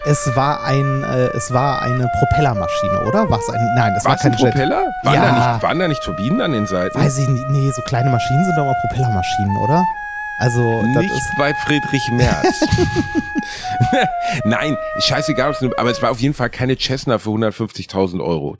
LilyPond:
\new Staff \with { instrumentName = "flute" } { \time 4/4 \tempo 4 = 119 d''2. dis''4 | f''4 d''4 c''8 ais'8 f''4 | fis''2 f''4 dis''4~ | dis''2.~ dis''8. f''16~ |
f''4.~ f''16 fis''4 a''4 gis''16~ | gis''1~ | gis''2. fis''4 | f''8 dis''2~ dis''8 cis''4 | }